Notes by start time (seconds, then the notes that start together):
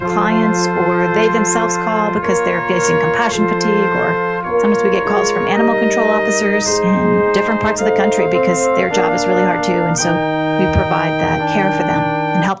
0.00 F3 F4 A4 C5
2.22 A#3 A#4 C#5
3.31 F3 A4 C5
4.43 A#3 A#4 C#5
5.04 G#3
5.53 G3 D#4 D#5
6.65 G#3 G#4 C5
7.77 A3 C5 F5
8.32 C4
8.88 A#3 D4 A#4
9.97 D#3 D#4 G5
11.38 D4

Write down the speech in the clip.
clients, or they themselves call because they're facing compassion fatigue or Sometimes we get calls from animal control officers in different parts of the country because their job is really hard too. And so we provide that care for them and help